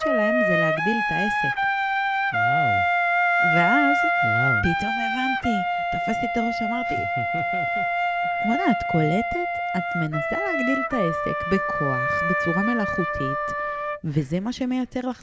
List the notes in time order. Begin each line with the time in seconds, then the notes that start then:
0.00 D#5
0.77 G#5
1.55 G5
2.32 F5
4.63 G5
5.42 F5
10.12 E5
10.90 D5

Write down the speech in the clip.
שלהם זה להגדיל את העסק. וואו. ואז, וואו. פתאום הבנתי, תפסתי את הראש, אמרתי, וואלה, את קולטת? את מנסה להגדיל את העסק בכוח, בצורה מלאכותית, וזה מה שמייצר לך